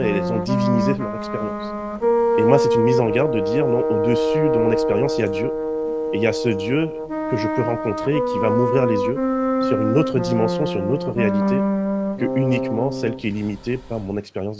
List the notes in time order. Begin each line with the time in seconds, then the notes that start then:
0.00 F3
0.46 G3
0.98 G#3
2.00 A#3
3.04 D#3
7.08 D#4
8.11 B3
9.13 C4
10.14 F3
11.14 G3
12.16 C3